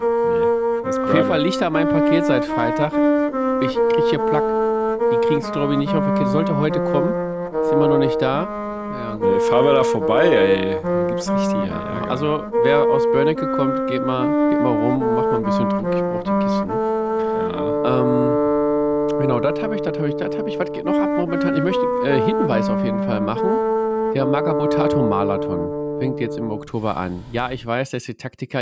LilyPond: \new Staff \with { instrumentName = "bassoon" } { \time 4/4 \tempo 4 = 72 ais4 c'4 d'4 dis'8 d'8 | c'8 ais8 a4 ais8 gis8 g4 | f4 dis4 gis4 ais4 | dis4 f8 g8 gis4 ais4 |
c'4 d'4 a8 g8 f8 g8 | a4 d2.~ | d4 d'8 cis'8 b8 a8 g4 | a4 d2. | }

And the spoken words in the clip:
Nee. Das ist Auf jeden. Fall liegt da mein Paket seit Freitag. Ich kriege hier Plack. Die kriegen es, glaube ich, nicht auf. Sollte heute kommen. Ist immer noch nicht da. Ja, gut. Nee, fahren wir da vorbei, ey. Dann gibt's richtig ja, Ärger. also, wer aus Börnicke kommt, geht mal, geht mal rum, macht mal ein bisschen Druck. Ich brauche die Kisten. Ja. Ähm, genau, das habe ich, das habe ich, das habe ich. Was geht noch ab momentan? Ich möchte äh, Hinweis auf jeden Fall machen. Der Magabotato Marathon fängt jetzt im Oktober an. Ja, ich weiß, das ist die Taktika.